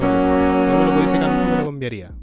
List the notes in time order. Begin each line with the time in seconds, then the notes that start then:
0.00 F#3 A#3 C#4 F#4
1.24 B3